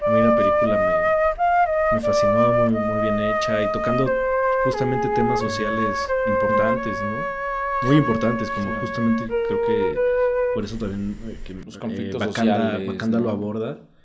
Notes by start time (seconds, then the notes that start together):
0.00 D5
0.66 D#5
1.37 F5
1.65 D#5
2.02 D5
2.72 D#5
4.05 C5
4.73 G#4
5.39 C#5
6.08 C5
6.75 C#5
9.28 A#4
9.94 B4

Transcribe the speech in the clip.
a mí la película me, me fascinó, muy, muy bien hecha y tocando justamente temas sociales importantes, ¿no? Muy importantes, como justamente creo que por eso también eh, que, Los conflictos eh, sociales, lo aborda.